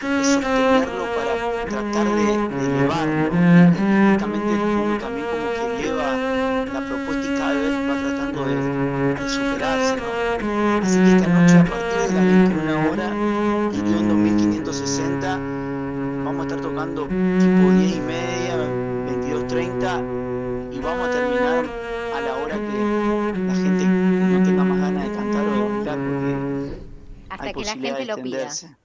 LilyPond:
\new Staff \with { instrumentName = "cello" } { \time 4/4 \tempo 4 = 72 cis'8 c'8 ais4 gis4 cis8 dis8 | f8 g8 gis4 ais4 c'4 | cis'2 cis4 cis'8 c'8 | ais8 gis8 fis8 f8 ais8 fis8 dis8 gis8~ |
gis8 gis,4 cis2~ cis8~ | cis8 fis4 b,2~ b,8~ | b,4 b4 ais4 gis4 | fis2 gis4 cis4 | }